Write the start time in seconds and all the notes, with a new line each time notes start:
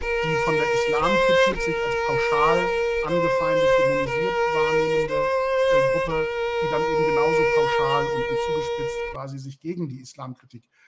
0.01 A#4
1.02 C5
1.54 A#4
3.08 C5
4.06 A#4
5.08 C5
6.09 A#4